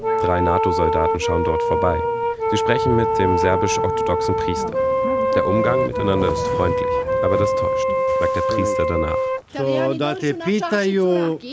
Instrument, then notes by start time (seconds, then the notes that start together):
saxophone
0.00 A4
1.18 A#4
2.36 A4
4.72 C5
5.90 B4
7.04 C5